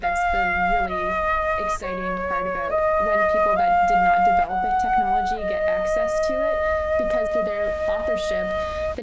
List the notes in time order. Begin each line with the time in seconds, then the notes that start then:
0.02 F5
0.88 D#5
1.82 C#5
2.69 D#5
3.56 F5
4.47 F#5
5.36 D#5